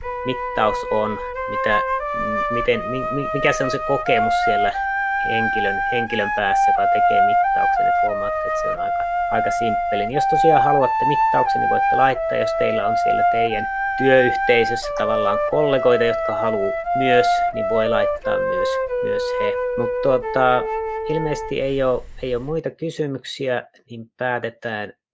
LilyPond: \new Staff \with { instrumentName = "flute" } { \time 4/4 \tempo 4 = 89 b'2 c''4 d''4 | dis''2 f''4 g''4~ | g''4 gis''8 g''8 f''4 g''8 f''8 | dis''4 f''2 g''4 |
a''4 g''4 e''4 f''4 | g''2 d''4 e''4~ | e''4 f''4 e''8 d''8 c''4 | b'2 a'2 | }